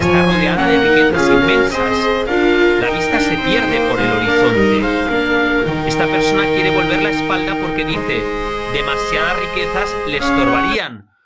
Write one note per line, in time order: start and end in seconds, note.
0.00 0.55 F3
0.00 0.26 F4
0.00 0.28 C#5
0.00 0.54 G#5
0.29 0.55 D#4
0.29 0.57 C5
0.55 1.11 A#3
0.55 0.83 C#4
0.55 1.14 A#4
0.55 1.13 F#5
0.83 1.12 D#4
1.13 1.70 C#4
1.13 1.41 F4
1.13 1.42 G#4
1.13 1.70 F5
1.41 1.70 F#4
1.41 1.70 A#4
1.70 2.27 C4
1.70 2.29 G#4
1.70 2.26 C5
1.70 2.26 D#5
2.26 2.82 D4
2.26 2.84 F4
2.26 3.37 A#4
2.26 2.82 F5
2.82 3.10 D#4
2.82 4.25 D#4
2.82 3.95 G5
3.10 3.38 D4
3.37 3.67 C4
3.37 4.22 C5
3.69 3.97 A#3
3.95 4.25 G#3
3.95 4.52 F5
4.25 4.53 A#3
4.25 4.53 D4
4.25 4.81 A#4
4.53 4.79 G3
4.53 5.10 D#4
4.53 4.81 D#5
4.79 5.07 G#3
4.79 5.08 C5
4.79 5.65 F5
5.08 5.65 A#3
5.08 5.65 D4
5.08 7.91 A#4
5.65 7.92 D#3
5.65 8.47 D#4
5.65 7.92 G5
7.92 10.18 G#3
7.92 10.18 C5
7.92 10.19 D#5
8.47 10.73 G#4
10.18 10.75 C#4
10.18 10.76 C#5
10.18 10.46 F5
10.46 10.74 F#5